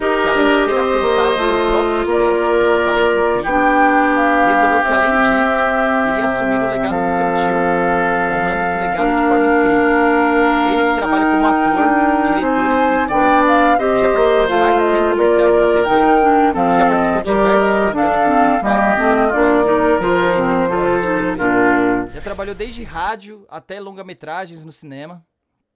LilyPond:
<<
  \new Staff \with { instrumentName = "flute" } { \time 4/4 \tempo 4 = 87 dis''2. d''4~ | d''4 g''4 f''4 e''4~ | e''2 f''2~ | f''1 |
g''2 gis''4 g''8 f''8 | dis''4 f''8 dis''8 d''4 g''4 | f''8 dis''8 d''8 dis''8 f''4 dis''4 | d''4 c''2 ais'4 | }
  \new Staff \with { instrumentName = "oboe" } { \time 4/4 ais'4 c''2 ais'4~ | ais'4 g'2.~ | g'2 a'2~ | a'4 ais'2.~ |
ais'2 c''4 d''4 | c''2 ais'2 | a'4 ais'4 a'4 g'4 | f'8 ais'4. a'4 f'4 | }
  \new Staff \with { instrumentName = "clarinet" } { \time 4/4 g'2 f'2~ | f'4 d'2 c'4~ | c'1~ | c'4 d'2. |
dis'2. d'4 | g'4 f'2 dis'8 d'8 | c'4 g'4 d'8 c'8 ais8 c'8 | d'8 dis'8 f'8 c'8 f'8 dis'8 d'4 | }
  \new Staff \with { instrumentName = "bassoon" } { \time 4/4 dis'8 d'8 c'8 ais8 a4 ais4~ | ais4 b2 c'4~ | c'4 c4 f2~ | f4 ais2. |
dis'4 d'4 c'4 b4 | c'8 ais8 a4 ais4 dis4 | f4 g4 d'4 g8 a8 | ais4 f2 ais,4 | }
>>